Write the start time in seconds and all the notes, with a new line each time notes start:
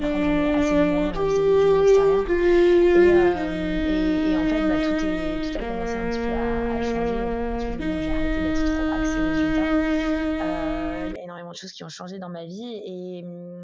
0.00 D4
1.15 G4
2.26 F4
3.35 D#4
5.60 A#3
7.79 D#4